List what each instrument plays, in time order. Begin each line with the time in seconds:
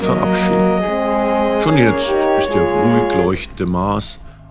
0.00 cello F#3, horn A#3, flute A#4, clarinet D#5
0.80 cello G#3, horn C4, flute G#4
1.66 cello A#3, horn C#4, clarinet C#5
2.06 horn D#4, flute G4
2.47 cello G#3, horn F4, flute G#4